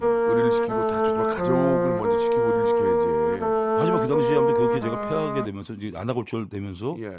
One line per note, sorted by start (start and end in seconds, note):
0.00 0.68 A#3
0.68 1.36 A3
1.36 2.02 F3
2.02 3.38 A#3
3.39 4.07 A3
4.11 4.79 A#3
4.80 5.46 G#3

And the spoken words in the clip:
의리를 지키고 다 좋지만 가족을 먼저 지키고 의리를 지켜야지. 하지만 그 당시에 아무튼 그렇게 제가 패하게 되면서 이제 안하골절 되면서 예.